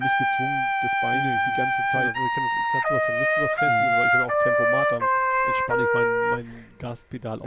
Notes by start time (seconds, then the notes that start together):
0.00 G5
2.14 A#5
2.84 D#5
3.56 F5
4.28 D5
5.00 C5
5.69 A#4